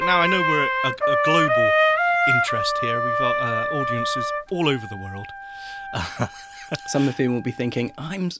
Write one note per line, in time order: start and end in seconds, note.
0.00 0.98 C5
1.01 1.48 D5
1.48 1.97 D#5
1.97 2.46 F5
2.47 4.45 D5
4.45 8.16 G5